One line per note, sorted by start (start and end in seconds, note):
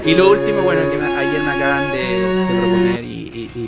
0.00 0.98 C#3
0.00 1.97 F4
0.00 1.01 G#4
0.00 1.00 C#5
0.98 1.97 C#4
0.98 2.96 C#5
0.98 1.98 G#5
1.98 2.96 F#3
1.98 2.48 F#4
1.98 2.96 A#5
2.48 2.96 F4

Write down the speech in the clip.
Y lo último, bueno, que me- ayer me acaban de, de proponer y, y- y